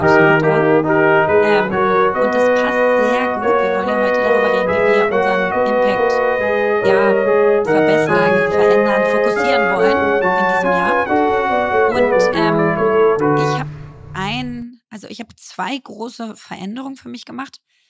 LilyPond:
<<
  \new Staff \with { instrumentName = "trumpet" } { \time 4/4 \tempo 4 = 141 ais'4 g'4 ais'4 b'4 | cis''4 dis''2. | cis''4 dis''2 e''4 | fis''4 dis''2.~ |
dis''2 fis''4 gis''4 | dis''2 f''4 fis''4 | a''4 gis''4 fis''2 | e''8 d''8 cis''8 d''8 cis''4 b'4 | }
  \new Staff \with { instrumentName = "horn" } { \time 4/4 g'4 dis'4 g'4 gis'4 | ais'4 b'2. | cis''4 b'2. | cis''4 b'2. |
cis''2 dis''4 cis''4 | c''2 cis''2~ | cis''4. b'8 a'4 d''8 cis''8 | b'8 a'8 gis'4 a'2 | }
  \new Staff \with { instrumentName = "trombone" } { \time 4/4 dis'4 ais4 dis'2 | fis'1~ | fis'2. gis'4 | fis'2. gis'4 |
ais'4 gis'4 ais'4 gis'4~ | gis'2. cis'4 | fis'4 f'4 fis'2 | b4 e'2 fis'4 | }
  \new Staff \with { instrumentName = "tuba" } { \time 4/4 dis2. gis4 | fis4 b2. | ais4 b4 ais4 gis4 | ais4 b4 ais4 gis4 |
g4 gis4 dis4 f8 fis8 | gis2 cis'4 a8 gis8 | fis4 cis'4 d'8 cis'8 b8 a8 | gis8 fis8 e4 a4 d4 | }
>>